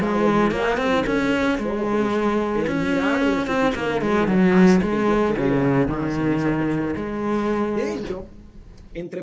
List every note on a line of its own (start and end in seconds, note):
0.00 0.51 G#3
0.51 0.77 A#3
0.77 1.04 C4
1.06 1.58 C#4
1.58 2.65 G#3
2.66 3.47 C#4
3.47 3.74 C4
3.74 4.01 A#3
4.01 4.27 G#3
4.27 4.81 F#3
4.81 5.35 G#3
5.37 5.87 C#3
5.87 6.94 D#3
6.96 8.03 G#3